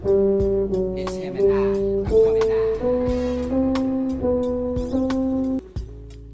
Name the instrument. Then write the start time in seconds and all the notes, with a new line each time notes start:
tuba
0.03 G3
0.70 F#3
1.36 G3
2.10 A3
2.80 B3
3.49 C4
4.21 B3
4.91 C4